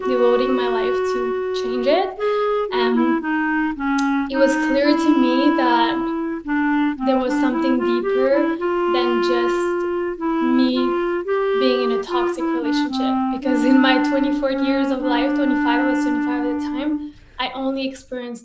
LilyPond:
\new Staff \with { instrumentName = "clarinet" } { \time 4/4 \tempo 4 = 112 fis'1 | gis'4 fis'8 e'8 dis'4 cis'4 | dis'4 e'2. | d'4 c'8 d'8 e'8 f'8 g'8 e'8 |
f'2. e'4 | f'4 g'4. f'8 e'8 d'8 | c'4 d'2 cis'4 | d'1 | }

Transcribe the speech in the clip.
devoting my life to change it, um, it was clear to me that there was something deeper than just me being in a toxic relationship because in my 24 years of life 25 i was 25 at the time i only experienced